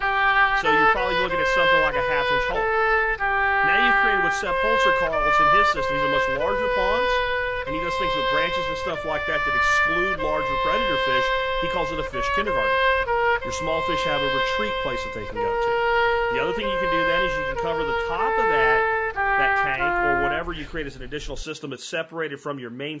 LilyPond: \new Staff \with { instrumentName = "oboe" } { \time 4/4 \tempo 4 = 94 g'4 a'8 b'8 c''4 b'4 | a'4 g'2 c''4 | d''4 c''4 b'2 | c''2 d''2 |
c''2. cis''8 c''8~ | c''8 ais'8 c''2. | ais'2 c''4. ais'8~ | ais'8 a'4. g'4 f'4 | }